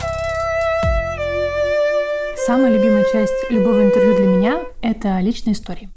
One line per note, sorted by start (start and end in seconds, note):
0.00 1.17 E5
1.17 2.35 D5
2.36 3.52 C5
3.52 4.70 B4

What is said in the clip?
Самая любимая часть любого интервью для меня– это личные истории.